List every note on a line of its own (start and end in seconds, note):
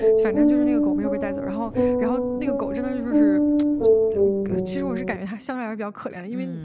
0.00 0.34 A3
0.34 1.02 D4
1.02 1.71 C#4
1.75 2.43 B3
2.43 3.10 C#4
3.10 3.79 D4
3.80 4.15 A3
4.15 4.49 G3
4.50 5.16 F#3